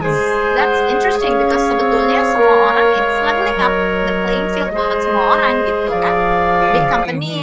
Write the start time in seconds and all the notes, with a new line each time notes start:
0.00 G#3 G#4 C5 G#5
0.58 F#5
1.19 C#4 C#5 F5
1.78 C4
2.35 A#3 A#4
2.95 G#3
3.55 F#3 D#5
4.71 G#3 G#4 C5
5.88 F3 D5 F5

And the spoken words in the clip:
Hmm. that's interesting because sebetulnya semua orang it's leveling up the playing field buat semua orang gitu kan Hmm. big company